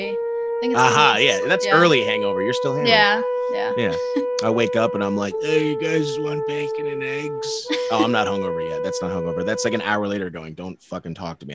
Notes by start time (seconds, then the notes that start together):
0.00 A#4
1.16 B4
5.29 A4
7.64 B4